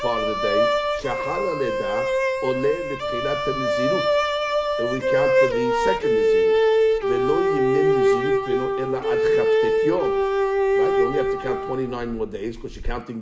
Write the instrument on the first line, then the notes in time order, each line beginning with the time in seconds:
violin
0.00 D5
1.03 C5
3.00 D5
5.01 C5
5.50 A#4
6.01 A4
7.00 G4
9.02 A4
9.98 G4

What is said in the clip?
part of the day, shachar leda ole letchilat nizirut. It will count for the second nizirut. Velo yimnin nizirut ela ad chaftet yom Right? You only have to count 29 more days because you're counting